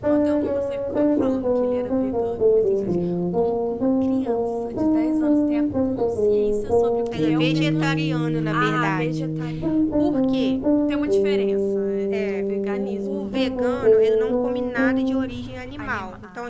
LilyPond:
\new Staff \with { instrumentName = "tuba" } { \time 4/4 \tempo 4 = 126 d'4 cis'4 d'8 c'8 b4 | c'8 ais8 a8 g8 f4 ais4 | c'4 ais4 dis'4 d'4 | c'8 ais8 gis4 ais4 dis4~ |
dis1~ | dis16 dis'8 d'8 c'4 d'4 g8.~ | g1 | c'8 b8 a4 b4 c'4 | }